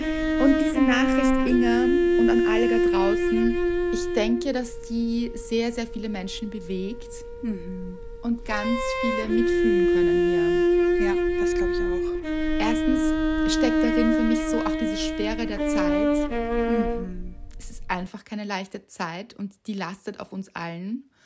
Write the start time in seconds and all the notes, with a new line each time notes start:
0.00 D#4
0.74 C4
1.49 F4
4.45 A#4
8.50 C5
9.29 F4
12.22 D#4
15.57 D4
16.30 A#3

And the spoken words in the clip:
Und diese Nachricht, Inge, und an alle da draußen, ich denke, dass die sehr, sehr viele Menschen bewegt mhm. und ganz viele mitfühlen können hier. Ja, das glaube ich auch. Erstens steckt darin für mich so auch diese Schwere der Zeit. Mhm. Es ist einfach keine leichte Zeit und die lastet auf uns allen.